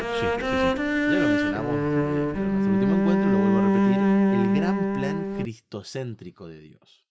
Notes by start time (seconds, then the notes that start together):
0.00 A#3
0.41 C4
0.77 D4
1.56 D3
2.34 G3